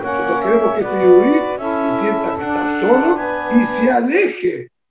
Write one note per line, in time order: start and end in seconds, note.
0.00 0.78 A#3
0.00 0.80 C#4
0.00 0.79 C#5
0.00 0.41 F#5
0.41 0.81 E5
0.78 1.56 B3
0.78 1.59 F#4
0.78 1.59 B4
0.78 1.58 D5
1.56 2.35 C#4
1.56 2.38 E4
1.56 3.17 A4
1.56 2.37 E5
2.39 3.15 D4
2.39 3.95 D4
2.39 3.17 F#5
3.15 3.94 B3
3.15 3.95 B4
3.15 3.95 G#5